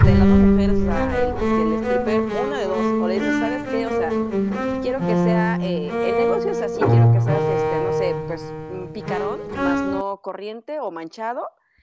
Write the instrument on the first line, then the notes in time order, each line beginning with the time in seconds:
double bass
0.01 G3
0.92 C4
1.10 B3
1.40 A3
1.83 B3
2.06 A3
2.28 G#3
2.72 A3
3.19 D4
3.64 C4
3.86 A#3
4.08 A3
4.30 G3
4.54 C4
4.99 F3
5.89 A#3
6.84 A#2
7.28 D#3
9.06 G#3
9.55 C#4